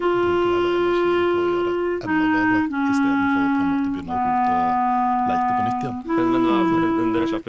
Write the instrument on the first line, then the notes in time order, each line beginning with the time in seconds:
clarinet
0.00 F4
2.03 D#4
2.68 C#4
4.05 B3
6.05 E4